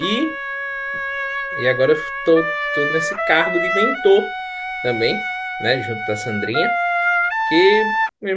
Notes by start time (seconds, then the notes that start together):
0.00 C#5
2.34 D5
3.17 E5
3.94 F#5
6.52 F5
7.30 A5